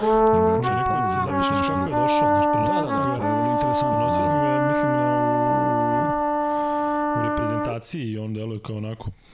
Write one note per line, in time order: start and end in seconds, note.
0.00 0.62 A3
0.62 1.27 F#4
1.28 1.90 C#4
1.90 2.86 D4
2.86 3.18 C#4
3.21 7.72 D4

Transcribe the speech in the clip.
drugačiju Da, neko ponudu. da zapitaš nešto kako drugo. je došao, znaš, prenosio Da, da, da, sam ga, to je vrlo interesantno. prenosio sam naravno. ga, mislim, na, u, u reprezentaciji i on deluje kao onako